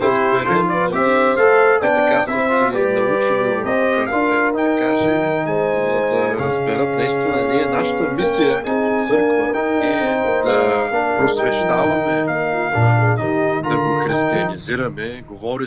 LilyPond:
<<
  \new Staff \with { instrumentName = "trumpet" } { \time 4/4 \tempo 4 = 132 c''4. d''8 e''4 f''4 | g''4 e''4 d''2 | dis''4 f''4 g''2 | gis''2 f''2~ |
f''2 g''4 gis''4~ | gis''4 g''2 f''4~ | f''4 g''2 f''4~ | f''4 dis''4 ais''4 g''4 | }
  \new Staff \with { instrumentName = "horn" } { \time 4/4 g'4 a'8 b'8 c''2 | d''4 c''4 b'2 | c''4 ais'2. | c''2 gis'2~ |
gis'2 ais'4 gis'4 | ais'2 c''2 | ais'2.~ ais'8 f'8 | ais'8 gis'8 g'4 ais'2 | }
  \new Staff \with { instrumentName = "trombone" } { \time 4/4 e'4 f'4 g'4 a'4 | d'4 e'8 f'8 g'2~ | g'4 f'4 dis'2~ | dis'2 cis'2~ |
cis'2. dis'4 | ais4 dis'2. | d'4 dis'2. | d'4 dis'4 f'4 dis'4 | }
  \new Staff \with { instrumentName = "tuba" } { \time 4/4 c'4 f4 c'4 a4 | b4 c'4 g2 | c'4 d'4 dis'4 dis4 | gis2 cis2 |
cis'4 b4 ais4 c'4 | d'4 dis'8 d'8 c'8 ais8 gis4 | ais8 gis8 g8 f8 dis4 ais4 | ais,4 dis4 d4 dis8 f8 | }
>>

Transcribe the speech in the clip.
разберем дали те така са си научили урока, тъй да се каже, за да разберат наистина ние. Нашата мисия като църква е да просвещаваме народа, да го християнизираме. Говори